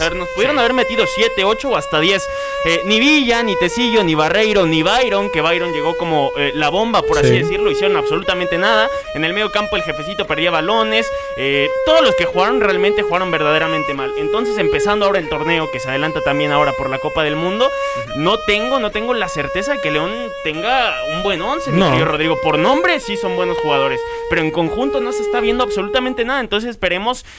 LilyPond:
\new Staff \with { instrumentName = "violin" } { \time 4/4 \tempo 4 = 73 c''2 cis''2 | b'8 ais'8 b'2.~ | b'8 a'8 gis'4 cis''4 dis''4~ | dis''8 cis''4. c''4 gis'4 |
cis''4 gis'4. ais'8 c''4~ | c''4 cis''4 dis''4 cis''4~ | cis''4 dis''4 cis''4 c''4 | ais'2 gis'2 | }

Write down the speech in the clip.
A ver, nos pudieron Sí. haber metido 7, 8 o hasta 10. Eh, ni Villa, ni Tecillo, ni Barreiro, ni Byron. Que Byron llegó como eh, la bomba, por así Sí. decirlo. Hicieron absolutamente nada. En el medio campo el jefecito perdía balones. Eh, todos los que jugaron realmente jugaron verdaderamente mal. Entonces, empezando ahora el torneo, que se adelanta también ahora por la Copa del Mundo, no tengo, no tengo la certeza de que León tenga un buen once, mi No. querido Rodrigo. Por nombre sí son buenos jugadores, pero en conjunto no se está viendo absolutamente nada. Entonces esperemos